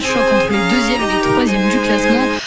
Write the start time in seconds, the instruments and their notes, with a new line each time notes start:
0.00 cello C4, viola G#4, violin C5 G#5
0.49 cello C#4, violin F5 A#5
0.98 cello D#4, viola G4, violin D#5
1.21 violin A#4
1.45 cello G#3, viola D#4, violin C5 G#5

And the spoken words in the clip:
choc entre les deuxièmes et les troisièmes du classement.